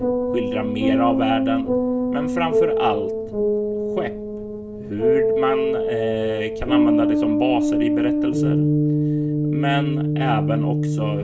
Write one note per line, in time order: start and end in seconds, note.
0.00 0.80 B3
0.80 1.63 C4
1.66 2.49 B3
2.49 3.31 A3
3.31 4.98 G#3
4.98 6.65 A3
6.68 8.31 D4
8.31 11.22 D3